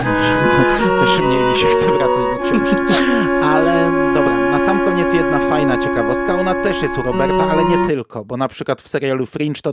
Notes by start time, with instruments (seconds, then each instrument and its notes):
0.00 bassoon G#3, clarinet D#4, oboe B4, flute G#5
0.39 clarinet F4
0.78 bassoon F#3, clarinet F#4, oboe A#4, flute A#5
1.20 bassoon G#3, oboe B4
1.59 bassoon A#3, oboe C#5
1.97 bassoon B3
2.36 bassoon C#4, clarinet F4, flute G#5
7.09 bassoon F#3, clarinet F#4, flute A#5
7.52 clarinet F4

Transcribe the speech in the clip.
to, to jeszcze mniej mi się chce wracać do książki. Ale dobra, na sam koniec jedna fajna ciekawostka. Ona też jest u Roberta, ale nie tylko, bo na przykład w serialu Fringe to